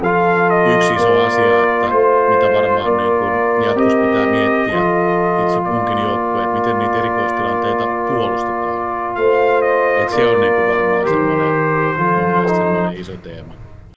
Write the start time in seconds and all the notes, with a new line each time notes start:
0.00 F3 F4 A4 F5
0.49 D#5
0.94 A#3 A#4 D5
1.89 A3 C5
2.83 A#3 A#4 D5
3.75 C4 G4 D#5
4.71 F3 F4 A4
5.63 A#3 A#4 D5
9.15 A3 C5 F5
9.61 D#5
10.09 A#3 A#4 D5
11.02 D#3 G4 C5
11.96 F3 F4 A4
12.47 D#4